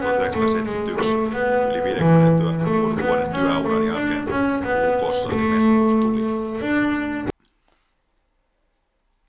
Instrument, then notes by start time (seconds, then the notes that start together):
double bass
0.00 B3
0.34 A3
0.65 G#3
1.00 A3
1.33 B3
1.99 E3
2.65 A3
3.00 B3
3.32 C#4
3.64 A3
3.94 D4
4.29 C#4
4.63 B3
5.30 A3
6.61 D4